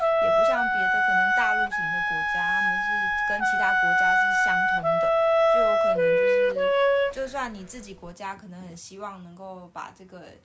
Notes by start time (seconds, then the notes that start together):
0.00 E5
0.54 F#5
1.70 G#5
3.39 F#5
4.82 E5
5.95 B4
6.55 C#5